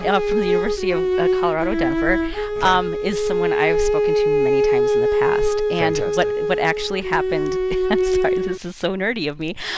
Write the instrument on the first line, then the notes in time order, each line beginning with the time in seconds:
viola
0.00 G#4
0.77 F#4
1.59 E4
2.32 G#4
7.01 F#4